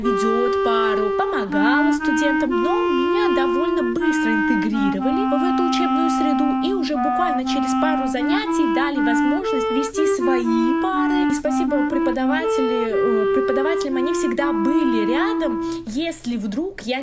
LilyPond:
\new Staff \with { instrumentName = "clarinet" } { \time 4/4 \tempo 4 = 121 g'2. d'4 | dis'4 f'2. | dis'4. cis'8 c'2~ | c'2 b4 c'4~ |
c'8 d'8 e'4 d'4 a'4 | g'8 f'8 e'4 d'4 c'8 d'8 | e'8 c'8 a'4 g'2 | f'4 e'2. | }